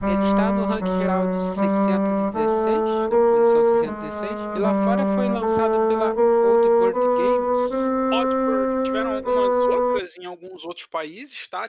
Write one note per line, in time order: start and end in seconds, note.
0.01 0.78 G3
0.80 1.55 F#3
1.55 2.32 G3
2.33 3.09 A3
3.09 3.84 A#3
3.84 4.61 G#3
4.62 5.38 G3
5.39 6.15 A3
6.15 6.92 A#3
6.92 7.69 B3
7.69 9.23 C4
9.23 9.99 B3